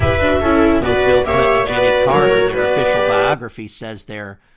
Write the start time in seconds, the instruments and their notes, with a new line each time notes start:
0.00 double bass E4, viola G4 B4, clarinet E5
0.19 double bass D4, viola F#4
0.40 double bass C#4, viola E4 A4
0.82 double bass B3, viola F#4 B4, clarinet D5
1.24 double bass A#3, viola G4 C#5, clarinet E5
1.66 double bass B3, viola F#4 B4, clarinet D5
2.09 double bass F#3, viola A#4, clarinet C#5
2.52 double bass B3, viola B4, clarinet D5
2.92 viola G4